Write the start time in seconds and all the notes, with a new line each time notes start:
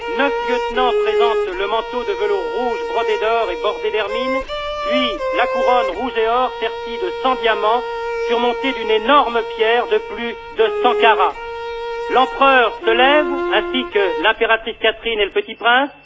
0.00 A#4
0.74 G#4
1.52 A#4
4.07 C5
4.48 D5
5.18 C5
5.94 A#4
10.56 G#4
11.33 A#4
12.80 F4
13.91 A#4